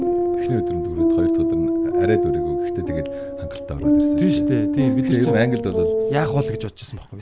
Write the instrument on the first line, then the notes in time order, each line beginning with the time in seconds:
tuba
0.00 F4
0.96 E4
1.90 F4
2.85 C#4
3.82 D4
4.77 C4
5.24 A#3
5.71 A3